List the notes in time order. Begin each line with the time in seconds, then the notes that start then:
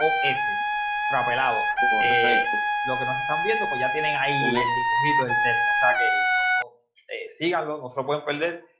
0.00 G5
0.35 G#5
1.76 G5
2.44 G#5
4.54 A#5
5.28 G#5
5.95 F#5